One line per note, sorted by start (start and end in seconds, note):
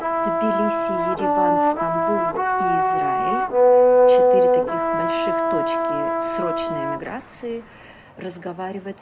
0.00 1.18 E4
1.18 1.75 D4
1.75 2.34 E4
2.36 3.50 F#4
3.50 4.67 B3
4.67 7.02 E4